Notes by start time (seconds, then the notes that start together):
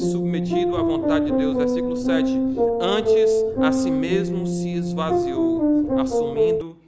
0.00 F3
0.50 F4
0.76 E4
1.02 D4
1.29 C4
1.53 B3
2.04 C4
2.57 A#3
3.03 A3
3.56 C4
4.06 F3
5.09 F4
5.35 E4
5.58 D4
5.88 C4
6.10 A#3
6.34 A3